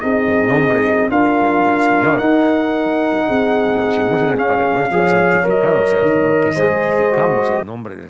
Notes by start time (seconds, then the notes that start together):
0.00 C4 D#4 G#4 D#5
1.09 D4 F4 A#4 F5
2.17 D#4 F#5
3.26 C4 G#4
4.35 C#4 F5
4.90 F3 G#4 C#5
5.42 F#3 A#4
5.49 D#5
6.01 D#3
6.55 G#3 G#4 C5
7.11 F#4